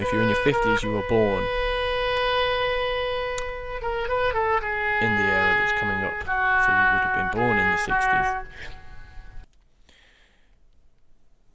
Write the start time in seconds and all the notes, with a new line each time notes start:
0.00 B4
0.51 A#4
0.82 B4
3.81 A#4
4.08 B4
4.33 A4
4.61 G#4
6.26 F#4
7.36 G#4
7.88 F#4